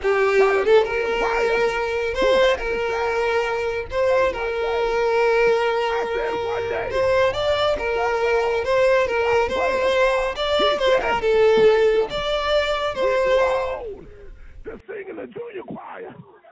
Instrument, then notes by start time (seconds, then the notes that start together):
violin
0.02 G4
0.65 A4
0.84 A#4
2.14 C5
2.57 A#4
3.90 C5
4.33 A#4
6.90 C5
7.33 D5
7.78 A#4
8.64 C5
9.07 A#4
9.48 C5
10.35 D5
10.78 C5
11.01 A#4
11.21 A4
12.10 D5
12.94 C5